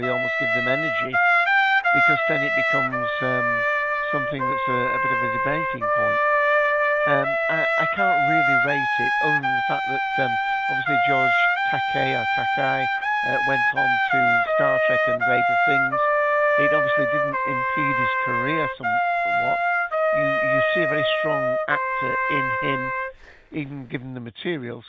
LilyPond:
\new Staff \with { instrumentName = "trumpet" } { \time 4/4 \tempo 4 = 83 e''4. f''8 g''8 f''8 e''4 | d''2 c''2 | d''2 e''4 f''4 | gis''4 g''2 f''4 |
g''2 gis''4 g''8 f''8 | dis''4 f''4 d''2 | c''2 f''4. dis''8~ | dis''2 c''2 | }